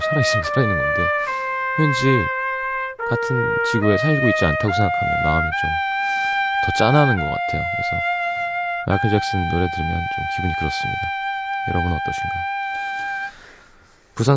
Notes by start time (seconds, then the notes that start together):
0.00 D#5
0.43 D5
1.26 C5
2.98 A#4
3.81 D#5
4.67 F5
5.51 G5
7.17 F5
8.90 G5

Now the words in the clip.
살아있으면 살아있는 건데, 왠지 같은 지구에 살고 있지 않다고 생각하면 마음이 좀더 짠하는 것 같아요. 그래서 마이클 잭슨 노래 들으면 좀 기분이 그렇습니다. 여러분 어떠신가요? 부산